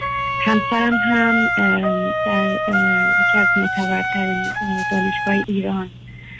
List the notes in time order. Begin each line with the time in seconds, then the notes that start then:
0.00 C#5
0.90 F5
1.82 D#5
2.72 F5
3.62 F#5
4.54 G#5